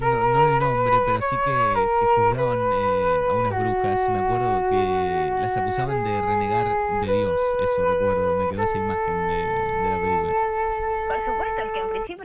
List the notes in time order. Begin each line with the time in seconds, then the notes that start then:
0.01 A#4
0.59 B4
1.20 C#5
1.74 A#4
2.36 B4
3.50 F#4
5.87 G#4
7.06 B4
8.57 A4